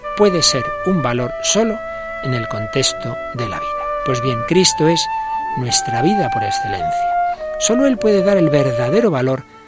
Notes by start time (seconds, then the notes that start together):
0.02 D5
1.16 E5
3.36 D5
4.50 A5
5.67 G5
6.78 F5
7.36 D#5
7.96 D5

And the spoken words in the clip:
puede ser un valor solo en el contexto de la vida. Pues bien, Cristo es nuestra vida por excelencia. Solo Él puede dar el verdadero valor